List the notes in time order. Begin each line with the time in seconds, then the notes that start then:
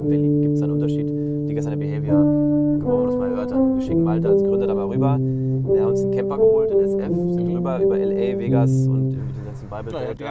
0.00 D3
2.08 D4
2.85 B3
3.53 C4
3.88 E3
4.23 G3
4.93 C3
5.67 G3
6.36 A3
6.69 G3
7.08 F3
7.77 G3
8.46 C3